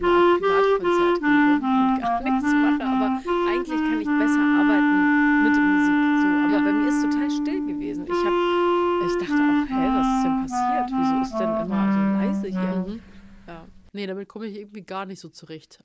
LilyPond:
\new Staff \with { instrumentName = "clarinet" } { \time 4/4 \tempo 4 = 149 f'4 g'4 f'4 d'4 | c'4 ais8 c'8 d'4 c'4 | f'4 dis'4 d'2~ | d'1~ |
d'1 | f'2. d'4 | c'2 b4 c'4 | a4 g2 fis4 | }